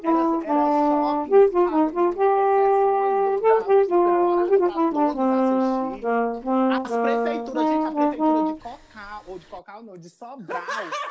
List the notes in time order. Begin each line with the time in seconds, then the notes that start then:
0.00 E4
0.44 D4
1.28 G4
1.50 F4
1.69 D#4
1.92 F4
2.15 G4
3.40 A4
3.64 G4
3.86 F4
4.49 G4
4.58 F4
4.72 E4
4.92 D4
5.13 C4
5.99 A#3
6.43 C4
6.86 A#3
7.52 D#4
7.92 D4
8.15 D#4